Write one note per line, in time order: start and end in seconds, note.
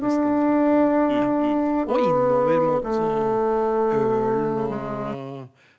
0.00 1.87 D4
1.87 2.81 B3
2.83 4.69 A3
4.69 5.15 G#3